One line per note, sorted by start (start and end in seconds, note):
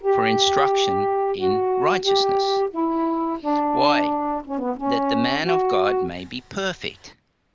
0.00 1.36 G4
1.36 2.01 F#4
2.01 2.69 G4
2.70 3.38 E4
3.40 4.42 D4
4.44 4.58 C#4
4.58 4.75 B3
4.76 5.42 C#4
5.42 6.10 F#4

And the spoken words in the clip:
for instruction in righteousness. Why? that the man of God may be perfect,